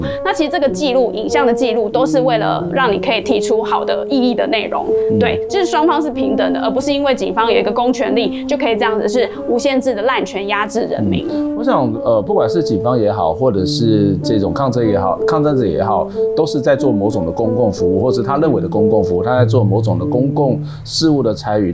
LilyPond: \new Staff \with { instrumentName = "tuba" } { \time 4/4 \tempo 4 = 93 cis'4 fis4 ais4 dis4 | f8 fis8 gis2~ gis8 a8~ | a8 ais4 c'4 cis'4 ais8~ | ais8 c'4 gis4 cis'4.~ |
cis'4. d'4 cis'8 a4~ | a4 d4 d'8 cis'8 b8 a8 | g4 a4 d'8 cis'8 b8 a8 | g8 e8 a4 a,4 d4 | }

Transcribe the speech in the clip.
嗯。那其实这个记录、影像的记录，都是为了让你可以提出好的异议的内容。嗯。对，就是双方是平等的，而不是因为警方有一个公权力就可以这样子是无限制的滥权压制人民。嗯。我想，呃，不管是警方也好，或者是这种抗争也好，抗争者也好。都是在做某种的公共服务，或者他认为的公共服务，他在做某种的公共事务的参与。